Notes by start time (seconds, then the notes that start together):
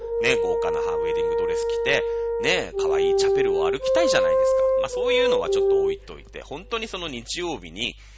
0.00 A#4
2.72 G4
3.79 C5
4.90 B4
5.44 G4